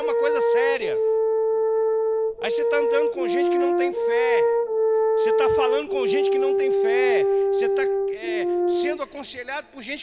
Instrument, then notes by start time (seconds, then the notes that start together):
horn
0.00 A#4
0.80 A4
2.38 A#4
3.15 F4
3.93 A#4
4.66 A4
5.87 G4
8.22 F4